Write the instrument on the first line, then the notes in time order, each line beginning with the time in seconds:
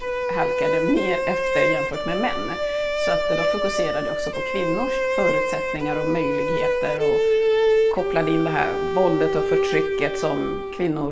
violin
0.00 B4
0.95 C5
1.93 D5
4.32 C5
5.79 B4
6.98 A4
7.98 G4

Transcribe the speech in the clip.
halkade mer efter jämfört med män. Så att då fokuserade jag också på kvinnors förutsättningar och möjligheter och kopplade in det här våldet och förtrycket som kvinnor